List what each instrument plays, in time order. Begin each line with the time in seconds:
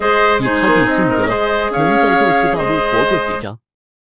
0.00 bassoon G#3, clarinet G#4, oboe C5, flute D#5
0.41 clarinet D#4, oboe G#4, flute C5
0.66 bassoon A#3
0.85 bassoon C4, flute D#5
1.09 oboe A#4
1.27 bassoon G#3, clarinet G#4, oboe C5
1.70 bassoon C#4, oboe C#5, flute F5
2.55 bassoon G#3, oboe C5, flute D#5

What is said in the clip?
以他弟性格，能在斗气大陆活过几章？